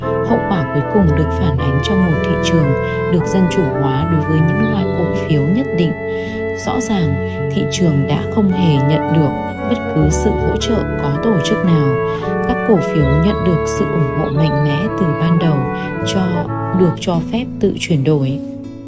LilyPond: <<
  \new Staff \with { instrumentName = "trumpet" } { \time 4/4 \tempo 4 = 113 a'2. d''4~ | d''4 c''4 b'4 a'4 | d''4 e''2.~ | e''1 |
fis''8 e''8 fis''2. | b'4 d''4 cis''4 d''4 | e''4 cis''2 d''4 | cis''4 b'2 a'4 | }
  \new Staff \with { instrumentName = "horn" } { \time 4/4 e'2 a'4 gis'8 a'8 | b'4. a'4 g'4 e'8 | fis'4 b'4 a'2~ | a'1~ |
a'2 cis''4 fis'4 | gis'8 a'8 b'4 a'2 | b'4 a'2.~ | a'2~ a'8 gis'8 e'4 | }
  \new Staff \with { instrumentName = "trombone" } { \time 4/4 c'8 d'8 e'8 d'8 e'4 f'4 | e'2 d'2~ | d'2 cis'2~ | cis'1 |
d'2 cis'4 d'4 | e'2. fis'4 | e'2. d'4 | e'4 fis'4 e'8. d'16 cis'4 | }
  \new Staff \with { instrumentName = "tuba" } { \time 4/4 a8 b8 c'8 b8 c'4 b8 a8 | gis8 e8 a4 b8 c'8 d'4 | d4 g4 a2~ | a1 |
d'4. cis'8 b8 ais8 b8 a8 | gis8 fis8 gis8 e8 a4 gis8 fis8 | gis4 a4 gis4 fis4 | e4 d4 e4 a,4 | }
>>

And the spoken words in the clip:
Hậu quả cuối cùng được phản ánh trong một thị trường được dân chủ hóa đối với những loại cổ phiếu nhất định rõ ràng thị trường đã không hề nhận được bất cứ sự hỗ trợ có tổ chức nào. Các cổ phiếu nhận được sự ủng hộ mạnh mẽ từ ban đầu cho được cho phép tự chuyển đổi.